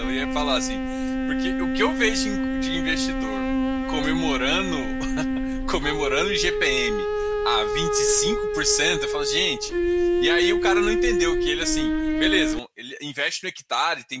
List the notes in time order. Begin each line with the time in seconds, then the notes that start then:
0.00 C4
5.82 G#4
9.71 F4
11.60 D#4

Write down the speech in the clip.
Eu ia falar assim: Porque o que eu vejo de investidor comemorando comemorando o GPM a 25%, eu falo, gente, e aí o cara não entendeu que ele assim, beleza, ele investe no hectare, tem